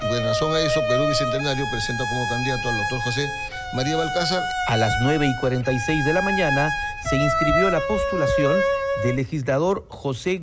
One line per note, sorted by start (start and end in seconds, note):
0.00 1.38 D#5
1.38 3.50 G#5
3.50 5.62 F#5
5.64 7.05 G#5
7.05 7.75 E5
7.75 9.16 C#5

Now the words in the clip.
Y en razón a eso, Perú Bicentenario presenta como candidato al doctor José María Balcázar. A las 9 y 46 de la mañana se inscribió la postulación del legislador José